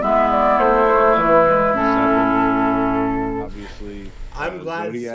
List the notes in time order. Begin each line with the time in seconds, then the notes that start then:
0.00 G#3 B3 E4 E5
0.31 D5
0.58 A3 C5
0.90 A3
1.16 E3 B4
1.45 G#3
1.73 A2 C#4 A4